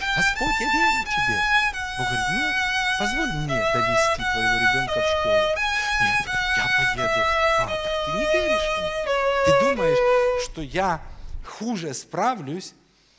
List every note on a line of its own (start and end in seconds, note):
0.00 0.35 G5
0.35 1.05 A5
1.05 1.73 G#5
1.73 3.47 F#5
3.48 4.18 E5
4.18 4.87 F#5
4.87 5.55 D#5
5.55 6.25 G#5
6.26 6.96 F#5
6.97 7.66 E5
7.67 9.06 D#5
9.06 9.75 C#5
9.76 10.46 B4